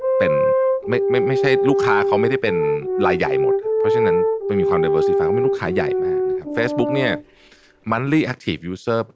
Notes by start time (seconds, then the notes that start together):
0.00 C5
0.83 G4
2.44 A4
2.81 F#4
3.23 G4
3.61 A4
4.40 G4
5.61 F#4
6.44 D4